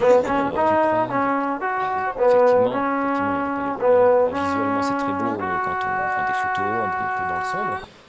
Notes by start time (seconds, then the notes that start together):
0.00 B3
0.26 C#4
0.56 D#4
1.09 C#4
1.60 F#4
2.18 B3
2.71 C#4
3.80 B3
4.31 C#4
5.40 F#4